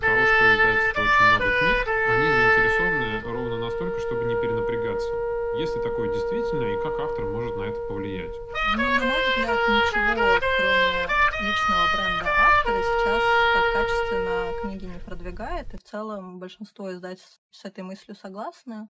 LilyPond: \new Staff \with { instrumentName = "oboe" } { \time 4/4 \tempo 4 = 130 a'2 d''4 b'4 | a'2. ais'4~ | ais'1~ | ais'1~ |
ais'2~ ais'8 dis''8 cis''8 c''8~ | c''8 ais'4 gis'8 ais'8 c''4. | d''8 dis''2 d''4 ais'8~ | ais'1 | }